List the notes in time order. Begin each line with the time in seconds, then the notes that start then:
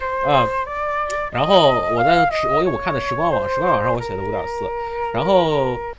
0.00 C5
0.65 D5
1.32 D#5
1.97 F5
2.30 D#5
2.64 C#5
3.30 C5
3.98 A#4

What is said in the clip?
呃，然后我在时我因为我看的时光网，时光网上我写的五点四，然后